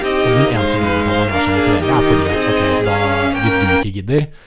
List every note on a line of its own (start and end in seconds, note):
0.00 0.26 C4
0.00 1.30 D#4
0.00 0.51 G4
0.00 0.54 D#5
0.26 0.52 A#3
0.52 1.29 G#3
0.52 0.79 C5
0.52 1.81 F5
0.79 1.05 B4
1.06 1.29 C5
1.29 1.79 A#3
1.29 1.81 D4
1.29 1.55 A#4
1.55 1.79 G#4
1.79 2.30 D#3
1.79 2.83 D#4
1.79 2.30 G4
1.79 2.83 D#5
2.30 2.84 C4
2.30 3.32 G#4
2.84 3.33 C#4
2.84 3.83 C#4
2.84 3.34 F5
3.33 3.83 A#3
3.33 3.83 A#4
3.33 3.83 G5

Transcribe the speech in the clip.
Og den eneste grunnen til at han lar seg motivere, er fordi at ok, da, hvis du ikke gidder,